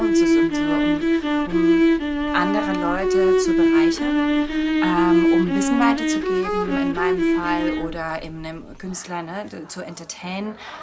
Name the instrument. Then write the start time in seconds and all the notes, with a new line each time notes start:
viola
0.00 E4
0.50 D4
1.00 E4
1.22 D4
1.52 E4
1.99 D4
2.98 F#4
3.44 E4
3.98 D4
4.48 D#4
4.95 E4
5.47 C#4
5.96 D#4
6.21 F#4
6.43 G#4
6.67 C#4
6.96 F#4
7.18 E4
7.43 D#4